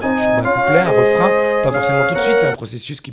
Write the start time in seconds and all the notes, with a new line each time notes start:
0.00 C4 D#4 D#5 G#5
0.43 C#4 F4 C#5 F5
0.65 F#4
0.84 G#3 G#4 C5 D#5
1.69 C#4 C#5 F5
2.14 A#3 A#4 F#5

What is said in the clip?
je trouve un couplet, un refrain, pas forcément tout de suite, c'est un processus qui